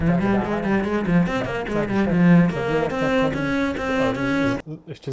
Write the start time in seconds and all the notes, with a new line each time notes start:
0.00 F3
0.19 G3
0.45 G#3
0.63 G3
0.84 G#3
1.06 F3
1.27 C4
1.45 A#3
1.67 G#3
1.88 G3
2.10 F3
2.50 A#3
2.90 C4
3.33 C#4
3.77 C4
4.15 C#4